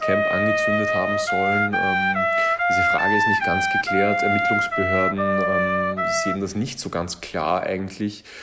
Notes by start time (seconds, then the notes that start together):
0.00 D#5
1.26 F5
1.72 G5
2.14 E5
2.58 F5
2.98 A5
3.40 G5
3.86 F5
4.70 E5
5.17 D5
5.96 E5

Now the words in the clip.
Camp angezündet haben sollen. Ähm, diese Frage ist nicht ganz geklärt. Ermittlungsbehörden ähm, sehen das nicht so ganz klar eigentlich.